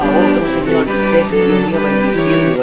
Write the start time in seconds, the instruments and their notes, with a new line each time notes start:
0.00 cello G3, viola B3, violin D4 G4
0.41 cello C3, viola C4, violin E4
0.65 violin F#4 A4
0.86 cello G3, viola D4, violin G4 B4
1.30 cello F#3, violin A4
1.72 cello G3, violin G4 B4
2.13 cello E3, viola E4, violin C#5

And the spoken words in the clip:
a otro, Señor, estés, Dios mío, bendiciendo